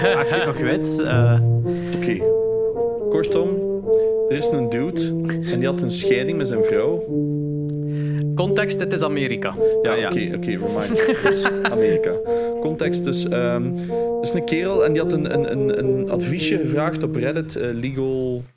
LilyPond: \new Staff \with { instrumentName = "tuba" } { \time 4/4 \tempo 4 = 110 ais4 dis4 ais,4 f4 | a4 ais8 gis8 g4 a4 | ais4 e4 f4 g4 | a4 d2~ d8 g8~ |
g4. a4 f4 ais8 | a8 g4 a4 ais4 f8~ | f4. ais4. a8 f8 | ais8 gis8 g8 f8 dis2 | }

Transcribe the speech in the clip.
als je het nog weet. eh, Oké. Kortom, er is een dude en die had een scheiding met zijn vrouw. Context, het is Amerika. Ja, Ah, ja. oké, oké, remind. Dus Amerika. Context, dus... ehm er is een kerel en die had een, een, een, een adviesje gevraagd op Reddit, eh, legal...